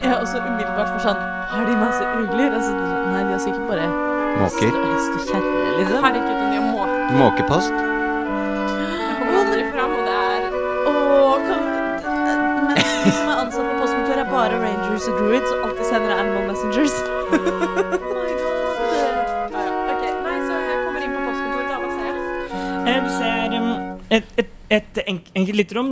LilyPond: <<
  \new Staff \with { instrumentName = "flute" } { \time 4/4 \tempo 4 = 80 cis''2 dis''4 fis''4~ | fis''4 d''4 cis''4 b'4 | fis''4 g''4 fis''4 e''4~ | e''4 fis''4 d''4 e''4 |
fis''4 e''4 fis''2 | dis''4 e''4 dis''4 cis''4 | dis''4 f''4 fis''4 gis''4~ | gis''2 fis''2 | }
  \new Staff \with { instrumentName = "oboe" } { \time 4/4 fis'1~ | fis'4. gis'8 ais'4 b'4 | ais'4 b'4 fis'4 b'4 | a'4 cis''4 b'4 a'8 g'8 |
fis'4 b'4 cis''4 b'8 ais'8 | b'4 cis''4 b'4 ais'4 | b'2 ais'4 b'4 | cis''4. b'8 ais'2 | }
  \new Staff \with { instrumentName = "clarinet" } { \time 4/4 ais2 b4 cis'4~ | cis'4 d'4 e'4 fis'4 | e'8 cis'8 d'2. | cis'4 fis'2 e'4 |
d'2 cis'4 fis'4~ | fis'1~ | fis'4 gis'4 fis'2~ | fis'4 f'4 cis'2 | }
  \new Staff \with { instrumentName = "bassoon" } { \time 4/4 fis2 b4 ais4~ | ais4 b4 cis'4 d'4 | cis'4 b4 a4 g4 | a4 ais4 b4 cis'4 |
d'4 gis4 ais4 fis4 | b4 ais4 b4 fis4 | b4 ais8 gis8 dis'4 cis'8 b8 | cis'4 cis4 fis2 | }
>>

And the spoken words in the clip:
Jeg er også umiddelbart for sånn Har de masse ugler? Altså, nei, de har sikkert bare Måker. hest og- hest og kjerre, liksom. Herregud, om de har måker. Måkepost. Det kommer oh, aldri fram, og det er Oh, kan Men de som er ansatt på postkontoret, er bare rangers og druids, og alltid sender animal messengers. Oh my god. Ja, ja. OK. Nei, så jeg kommer inn på postkontoret, da. Hva ser jeg? Eh, du ser um, et, et, et enk- enkelt lite rom.